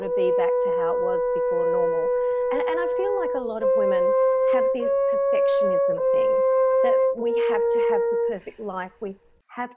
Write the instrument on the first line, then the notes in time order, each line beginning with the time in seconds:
horn
0.00 B4
3.59 C5
4.78 C#5
5.96 C5
7.17 A#4